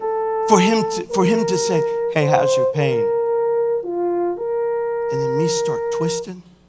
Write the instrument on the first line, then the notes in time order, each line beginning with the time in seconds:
horn
0.00 A4
1.09 A#4
2.19 C5
2.74 A#4
3.83 F4
4.37 A#4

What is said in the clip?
For him to, for him to say, Hey, how's your pain? And then me start twisting,